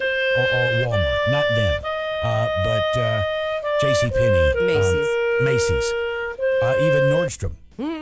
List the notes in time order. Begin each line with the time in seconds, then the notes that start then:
0.00 C5
0.90 D5
1.82 D#5
3.62 D5
4.10 C5
4.53 A#4
6.38 C5